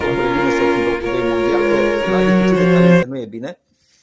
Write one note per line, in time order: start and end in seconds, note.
0.00 1.50 A#3
0.00 0.99 C#4
0.00 1.01 F4
0.00 1.01 A#4
0.99 2.01 F4
0.99 2.53 A#4
0.99 3.03 C#5
1.50 2.01 G#3
2.03 2.55 F#3
2.03 3.03 F#4
2.54 3.03 F3
2.54 3.03 C5